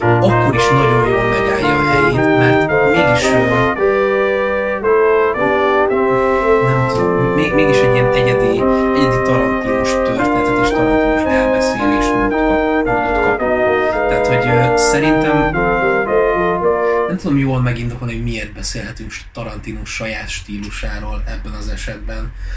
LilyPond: <<
  \new Staff \with { instrumentName = "trumpet" } { \time 4/4 \tempo 4 = 112 ais'8 c''8 d''4 dis''4 f''4 | g''4 f''4 dis''4 d''4~ | d''4 c''4 d''4 e''4~ | e''4 d''2. |
dis''2. f''4 | g''4 gis''2 g''4 | f''4 dis''4 f''2 | g''4 f''4 dis''4 d''4 | }
  \new Staff \with { instrumentName = "horn" } { \time 4/4 f'4 ais'2~ ais'8 gis'8 | g'4 c''8 d''8 g'8 a'8 b'4~ | b'4 a'4 g'2 | a'2 g'2~ |
g'2 c''4 ais'4~ | ais'4 c''4 ais'2~ | ais'8 gis'8 fis'4 b'4 ais'4~ | ais'4 a'8 ais'8 c''8 a'8 ais'4 | }
  \new Staff \with { instrumentName = "trombone" } { \time 4/4 d'8 dis'8 f'4 g'4 f'4 | dis'4. d'8 dis'8 f'8 g'4~ | g'4 e'4 d'4 c'4~ | c'2 b2 |
c'2 g'4 f'4 | dis'2 f'4 dis'4 | d'4 dis'2 d'4 | dis'8 d'8 c'4 f'2 | }
  \new Staff \with { instrumentName = "tuba" } { \time 4/4 ais,4 ais8 a8 g4 d4 | dis4 a8 b8 c'4 g4~ | g4 a4 b4 c'4 | a4 f4 g2 |
c'2. d'4 | dis'4 c'4 d'4 dis'4 | ais4 b8 ais8 gis4 ais4 | dis4 f8 g8 a8 f8 ais4 | }
>>